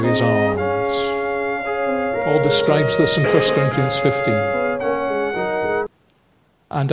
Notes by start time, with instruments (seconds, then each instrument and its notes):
0.00 tuba C4, trombone D#4, horn G#4, trumpet D#5
0.57 trombone C#4, tuba C#4, trumpet F5
1.61 trombone G#4, horn C#5
1.86 tuba C4
2.13 tuba A#3, trombone A#4
2.39 tuba G#3
2.67 tuba F#3, trumpet D#5
3.21 tuba G#3, trombone G#4, horn C5
3.71 tuba C#3, horn C#5, trumpet F5
4.28 tuba C#4
4.52 tuba B3
4.79 tuba A#3, trombone C#4, trumpet F#5
5.07 tuba G#3
5.34 tuba F#3, trombone D#4, horn A#4
5.62 tuba G#3